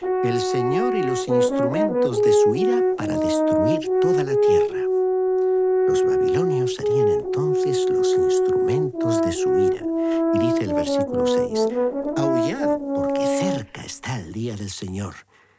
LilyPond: \new Staff \with { instrumentName = "horn" } { \time 4/4 \tempo 4 = 141 fis'2. b8 cis'8 | dis'8 b8 gis'4 fis'4 dis'4~ | dis'4 fis'4 gis'4 fis'4~ | fis'1 |
gis'4 fis'2.~ | fis'4 e'4 fis'4 e'4~ | e'4 d'8 cis'8 b4 a8 b8 | cis'16 d'16 e'4 d'8 cis'2 | }